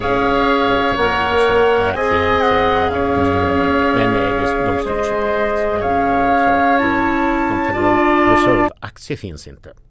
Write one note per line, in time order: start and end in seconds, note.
0.00 0.97 C#4
0.00 0.96 G#4
0.00 1.93 C#5
0.00 0.96 F5
0.96 1.93 A#3
0.96 1.95 A#4
0.96 1.93 F#5
1.93 2.89 C4
1.93 6.79 G#4
1.93 2.92 D#5
1.93 2.41 G#5
2.41 2.89 F#5
2.89 4.83 C#4
2.89 4.85 C#5
2.89 4.82 F5
4.84 5.81 G#3
4.84 5.79 C5
4.84 5.82 D#5
5.79 7.76 C#4
5.79 7.73 C#5
5.79 6.77 F5
6.77 7.73 E4
6.77 8.69 A5
7.73 8.69 D4
7.73 8.69 F4
7.73 8.69 D5